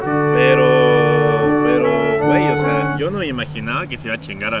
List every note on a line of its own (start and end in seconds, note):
0.00 1.42 D3
0.00 1.80 F#4
0.00 3.03 A4
0.00 1.83 D5
1.42 1.79 D4
1.79 2.19 A3
1.79 2.17 C#4
1.79 2.21 E5
2.17 3.02 D3
2.17 2.57 D4
2.17 3.01 F#5
2.60 3.00 C#4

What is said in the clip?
Pero, pero, güey, o sea, yo no me imaginaba que se iba a chingar a